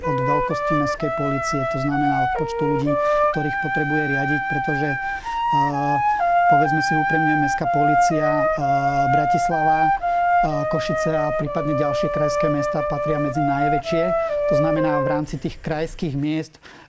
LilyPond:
\new Staff \with { instrumentName = "flute" } { \time 4/4 \tempo 4 = 126 b'4 d''4 e''2 | fis''4 ais'4 d''4 g''4~ | g''2. ais''4 | gis''4 f''4 g''2 |
f''4 dis''4 f''2 | g''4 f''4 dis''2 | d''1 | f''4 e''4 d''4 c''4 | }